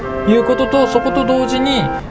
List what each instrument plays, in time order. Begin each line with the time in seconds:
0.00 bassoon C4, clarinet G4, oboe C5, flute E5
0.36 bassoon A#3
0.54 bassoon A3
0.70 clarinet C4, flute F5
1.02 bassoon F3, clarinet F4
1.35 bassoon C4, oboe A#4, flute G5
1.70 clarinet E4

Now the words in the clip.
いうこととそこと同時に